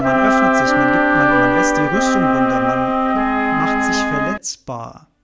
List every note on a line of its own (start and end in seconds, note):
0.00 1.27 C4
0.00 0.65 C4
0.00 3.15 G4
0.00 0.62 E5
0.65 1.90 D4
0.65 1.90 D5
1.27 1.90 B3
1.90 4.38 C4
1.90 3.14 C4
1.90 4.38 D#5
3.14 4.38 G#3
3.14 4.38 G#4